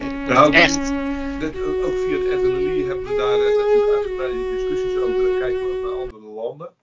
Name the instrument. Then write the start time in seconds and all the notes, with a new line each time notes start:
viola
0.00 C#4
1.53 F#4
3.05 G#4
4.04 F#4